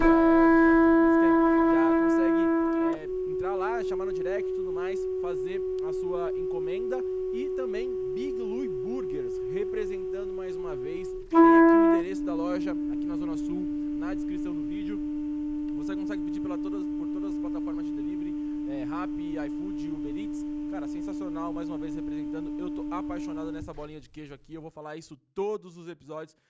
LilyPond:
\new Staff \with { instrumentName = "saxophone" } { \time 4/4 \tempo 4 = 81 e'1 | fis'1~ | fis'1~ | fis'2.~ fis'16 e'8.~ |
e'16 d'2.~ d'8.~ | d'1~ | d'1~ | d'1 | }